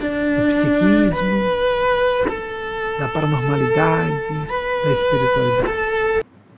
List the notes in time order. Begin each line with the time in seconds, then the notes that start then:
0.00 D4
1.12 B4
2.28 A4
4.49 B4
5.66 A4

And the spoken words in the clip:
do psiquismo, da paranormalidade, da espiritualidade,